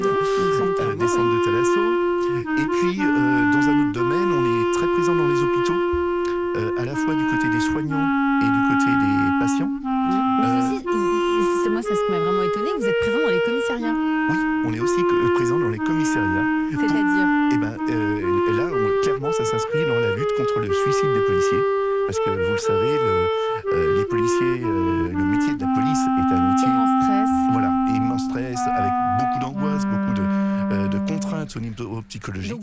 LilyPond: \new Staff \with { instrumentName = "clarinet" } { \time 4/4 \tempo 4 = 61 g'4 f'4. dis'16 f'16 d'4 | f'2. dis'4 | cis'2 c'4 f'4 | gis'4 ais'4 dis'4 f'4 |
dis'4 d'4 dis'8 f'8 g'8 a'8 | ais'8 gis'8 g'4. a'16 ais'16 a'4 | g'8 f'8 e'8 d'8 c'2~ | c'4 b4 g2 | }